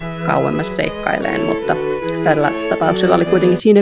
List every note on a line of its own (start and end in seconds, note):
0.00 0.60 E3
0.00 1.21 G#4
0.00 1.22 B4
0.00 0.80 E5
0.60 0.80 F#3
0.81 1.21 G#3
0.81 1.20 D#5
1.20 1.62 A3
1.20 1.62 E4
1.20 2.01 A4
1.20 1.60 C#5
1.60 2.02 D3
1.60 2.00 F#4
1.60 2.40 B4
2.00 2.37 E3
2.00 2.80 E4
2.00 2.41 G#4
2.37 2.77 A3
2.37 3.21 A4
2.37 2.80 C#5
2.80 3.23 F#3
2.80 3.20 F#4
2.80 3.60 D5
3.23 3.60 E3
3.23 3.60 B3
3.23 3.60 G#4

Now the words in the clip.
kauemmas seikkaileen, mutta tällä tapauksella oli kuitenkin siinä